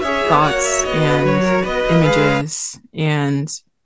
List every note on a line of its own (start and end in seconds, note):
0.00 0.22 C#4
0.00 0.42 G#4
0.00 1.00 C#5
0.00 0.40 E5
0.27 0.44 B3
0.42 0.84 A#3
0.42 2.02 F#4
0.42 0.63 F#5
0.64 0.84 E5
0.84 1.23 B3
0.84 1.24 D#5
1.00 1.40 B4
1.23 1.63 F#3
1.23 1.65 C#5
1.43 1.62 A#4
1.62 1.84 B3
1.62 2.42 B4
1.62 2.03 D#5
1.85 2.05 A#3
2.02 2.42 G#3
2.02 2.42 G#4
2.02 2.42 F5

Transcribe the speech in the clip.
thoughts and images and